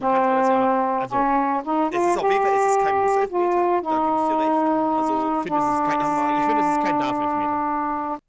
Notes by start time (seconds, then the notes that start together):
0.00 C4
1.08 C#4
1.64 D#4
1.90 F4
2.18 G4
3.28 F4
3.81 D#4
5.45 D4